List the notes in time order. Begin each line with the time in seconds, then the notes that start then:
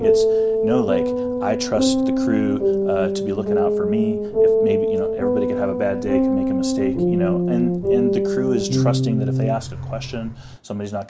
0.00 A3
0.87 B3
1.76 C4
2.59 G3
3.44 G#3
4.33 A3
5.19 B3
6.07 C4
6.95 F3
7.83 G3
8.69 C3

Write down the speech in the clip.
It's no, like I trust the crew uh, to be looking out for me. If maybe you know everybody could have a bad day, could make a mistake, you know, and and the crew is trusting that if they ask a question, somebody's not